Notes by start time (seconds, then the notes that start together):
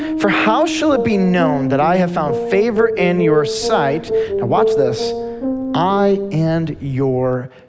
0.00 D#4
0.93 A#3
1.36 C4
1.80 F3
2.25 A#3
2.74 A3
2.95 G3
3.16 A3
3.61 A#3
4.08 A3
4.28 G3
4.54 A3
4.97 A#3
5.40 C4
5.88 G3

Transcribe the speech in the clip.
For how shall it be known that I have found favor in your sight? Now, watch this I and your